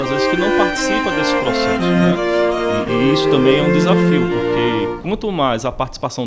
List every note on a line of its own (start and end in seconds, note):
0.00 0.38 D#4
0.00 0.35 G4
0.00 0.37 C5
0.00 1.44 G5
0.35 0.74 D4
0.35 0.70 F4
0.35 0.73 B4
0.72 1.08 C4
0.72 1.08 D#4
0.72 1.80 C5
1.08 1.43 A#3
1.08 1.43 D4
1.43 1.79 A3
1.43 2.14 C4
1.43 1.79 F5
1.79 2.15 F3
1.79 2.86 F4
1.79 2.15 D#5
2.15 2.86 A#3
2.15 3.23 A#3
2.15 2.50 D5
2.50 2.86 D#5
2.86 3.58 D#3
2.86 3.58 G4
2.86 4.29 C5
3.28 3.42 A3
3.42 3.58 G3
3.58 4.28 F3
3.58 4.29 A3
3.58 5.02 F4
4.28 4.99 A#2
4.28 5.00 D4
4.28 5.00 A#4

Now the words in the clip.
às vezes que não participa desse processo. Né? E, e, isso também é um desafio, porque quanto mais a participação